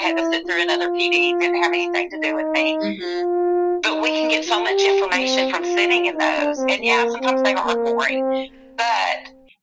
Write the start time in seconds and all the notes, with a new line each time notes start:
0.00 E4
0.43 F4
2.11 D#4
3.00 F4
3.82 D#4
4.46 F4
4.66 G4
5.11 C4
5.54 F4
6.13 D#4
6.36 D4
6.55 C4
6.79 A#3
7.18 C4
7.63 A#3
8.06 C4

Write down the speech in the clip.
had to sit through another PD, didn't have anything to do with me. Mm-hmm. But we can get so much information from sitting in those, and yeah, sometimes they are boring, but